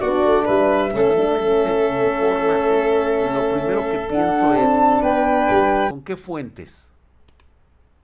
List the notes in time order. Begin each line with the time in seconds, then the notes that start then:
0.00 B3 D4 F#4 D5
0.24 A3
0.44 G3 B4 E5
0.91 A3 C#4 A4
1.17 D4
1.39 C#4
4.09 D4 F#5
4.56 C4 A5
5.01 B3 B4 G5
5.50 G3